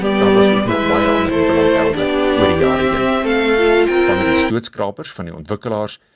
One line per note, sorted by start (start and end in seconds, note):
0.00 0.64 G3
0.00 0.65 B3
0.00 0.64 G4
0.00 0.68 D5
0.64 1.28 G#3
0.64 1.92 E4
0.64 1.28 B4
0.64 1.29 E5
1.29 1.94 A3
1.29 1.95 A4
1.29 1.94 C5
1.92 2.59 B3
1.92 2.56 D4
1.92 3.23 G4
1.92 2.61 D5
2.59 3.22 C4
2.59 3.57 C4
2.59 3.26 E5
3.22 3.87 A3
3.22 3.87 A4
3.22 3.86 F5
3.57 4.18 F4
3.86 4.51 C4
3.86 4.51 A#4
3.86 4.51 G5
4.18 4.50 E4